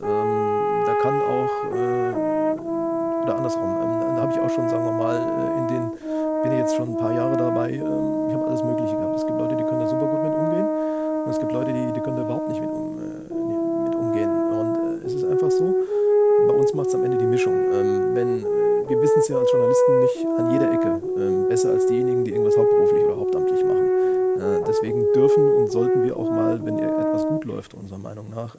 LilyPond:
\new Staff \with { instrumentName = "horn" } { \time 4/4 \tempo 4 = 70 gis'2 fis'8 dis'8 e'4~ | e'2. dis'4 | e'4 dis'2.~ | dis'2.~ dis'8 e'8~ |
e'4. fis'4 gis'4 fis'8~ | fis'4. gis'8 a'8 b'4 e'8~ | e'8 fis'4. gis'4 fis'4~ | fis'8 gis'16 a'16 gis'4 fis'8 e'8 dis'4 | }